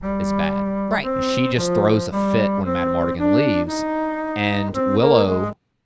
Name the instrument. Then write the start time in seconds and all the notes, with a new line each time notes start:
bassoon
0.02 G3
1.02 C4
1.56 F3
2.11 G3
2.64 C4
3.17 D4
3.66 D#4
4.73 C4
5.00 A#3
5.25 G#3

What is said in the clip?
is bad. Right. And she just throws a fit when Madmartigan leaves, and Willow